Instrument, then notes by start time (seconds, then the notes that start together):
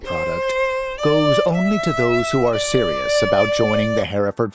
violin
0.05 C5
0.98 D5
1.54 E5
2.52 D5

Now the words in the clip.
product goes only to those who are serious about joining the Harriford